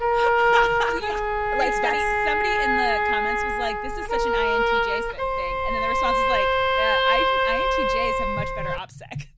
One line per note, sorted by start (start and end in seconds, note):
0.00 1.01 A#4
1.01 4.09 G#4
4.09 5.12 A#4
5.17 8.78 C5